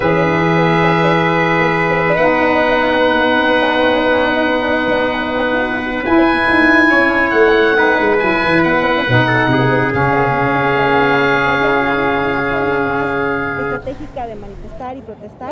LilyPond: <<
  \new Staff \with { instrumentName = "oboe" } { \time 4/4 \tempo 4 = 139 e''1~ | e''4 fis''2.~ | fis''1~ | fis''2 gis''2~ |
gis''4 fis''2 gis''4 | fis''2. f''4~ | f''1~ | f''1 | }
  \new Staff \with { instrumentName = "trumpet" } { \time 4/4 b'1~ | b'1~ | b'1~ | b'1 |
cis''2 b'2~ | b'4. a'8 gis'2~ | gis'1~ | gis'1 | }
  \new Staff \with { instrumentName = "saxophone" } { \time 4/4 gis'1~ | gis'4 dis'2.~ | dis'1~ | dis'2 e'2~ |
e'2 dis'4 e'4~ | e'4 dis'2 cis'4~ | cis'1~ | cis'1 | }
  \new Staff \with { instrumentName = "tuba" } { \time 4/4 e1~ | e4 b2.~ | b1~ | b2 e'4 dis'4 |
cis'4 a4. gis8 fis8 e8 | b4 b,4 c4 cis4~ | cis1~ | cis1 | }
>>